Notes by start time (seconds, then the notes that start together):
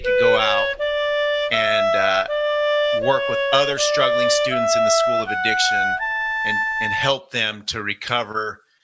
0.04 B4
0.38 C#5
0.78 D5
1.51 E5
2.27 D5
3.01 C#5
3.77 D5
4.50 E5
5.25 F#5
5.98 A5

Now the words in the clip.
could go out and uh, work with other struggling students in the school of addiction and and help them to recover